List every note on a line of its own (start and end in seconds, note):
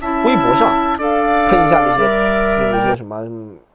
0.00 0.98 C#4
0.00 0.98 E4
0.00 0.98 E5
0.00 0.99 A5
0.98 1.96 D4
0.98 1.97 A4
0.98 2.94 D5
0.98 1.98 F5
1.97 2.94 G3
1.97 2.94 A#4
1.97 2.72 E5
2.72 2.94 G5